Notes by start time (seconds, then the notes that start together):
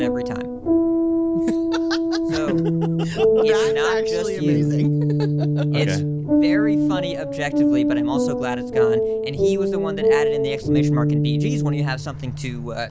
0.00 B3
0.66 E4
2.47 E3
3.16 A3
4.38 D3
6.27 D4
6.89 C#4
7.51 D4
8.13 B3
8.72 A3
9.37 G3
9.99 A3
10.64 D3